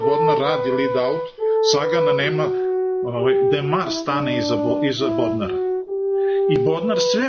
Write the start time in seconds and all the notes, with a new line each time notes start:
0.00 A4
0.43 B4
1.37 A4
1.80 B4
2.21 F#4
3.16 G4
3.60 F#4
3.84 E4
4.08 D4
4.97 E4
5.40 F#4
5.87 G4
6.78 B4